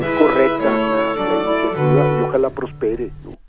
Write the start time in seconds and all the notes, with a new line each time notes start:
0.00 G#3 E4 B4 E5
0.59 A3 A4 C#5
1.14 F#3 D4 D5
1.43 E4
1.75 D3 F#4 B4